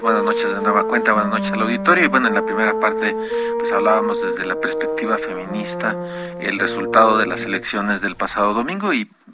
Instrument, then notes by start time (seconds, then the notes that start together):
bassoon
0.00 A#3
0.55 A3
1.13 G3
2.21 A3
3.27 A#3
4.39 D#3
5.45 F3
6.55 A#2